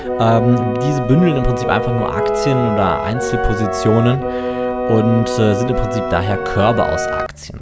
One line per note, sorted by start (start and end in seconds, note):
0.00 1.06 B3
0.00 1.58 B3
0.00 1.03 F#4
0.00 2.11 D#5
1.08 2.10 F#4
1.08 3.12 B4
1.60 2.11 A#3
2.10 3.13 G#3
2.10 3.14 G#4
2.10 3.13 E5
3.12 4.17 A#3
3.12 7.26 F#4
3.12 4.16 C#5
3.12 3.62 F#5
3.62 4.14 E5
4.19 6.26 B3
4.19 6.24 B4
4.19 5.71 D#5
5.71 6.22 E5
6.23 7.26 A#3
6.23 6.75 C#5
6.23 7.26 F#5
6.75 7.26 D#5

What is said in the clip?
ähm, diese bündeln im Prinzip einfach nur Aktien oder Einzelpositionen und äh, sind im Prinzip daher Körbe aus Aktien.